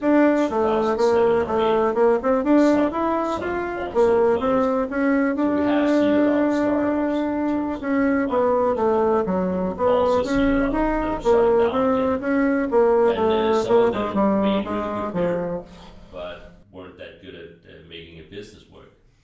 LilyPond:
\new Staff \with { instrumentName = "bassoon" } { \time 4/4 \tempo 4 = 123 d'4 a4 ais4 a4 | ais8 c'8 d'4 e'4 f'4 | ais4 c'4 cis'4 d'4~ | d'1 |
cis'4 b4 a4 fis4 | b4 cis'4 dis'4 ais4 | c'4 cis'4 ais4 a4 | ais8 gis8 g4 gis4 f4 | }